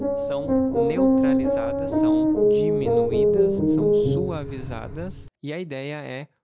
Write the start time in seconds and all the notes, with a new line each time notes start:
0.00 C#4
0.48 C4
0.74 A#3
0.95 C4
1.43 C#4
1.92 D#4
2.35 G#3
2.85 A#3
3.12 G#3
3.34 G3
3.58 D#3
3.78 G#3
4.04 C#3